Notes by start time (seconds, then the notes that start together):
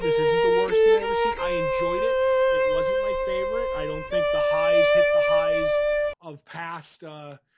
0.00 A#4
0.70 A4
1.01 A#4
1.37 C5
4.10 D5